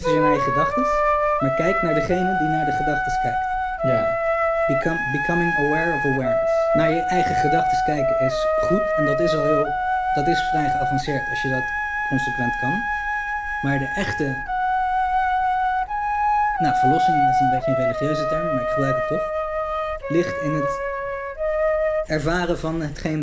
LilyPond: \new Staff \with { instrumentName = "flute" } { \time 4/4 \tempo 4 = 87 b'8 cis''8 d''4 e''4 fis''4~ | fis''4. e''4. gis''4~ | gis''4 e''4 fis''4. e''8 | dis''2 fis''2 |
gis''1~ | gis''4 fis''2 gis''4 | fis''4. e''8 dis''2~ | dis''4 cis''2 dis''4 | }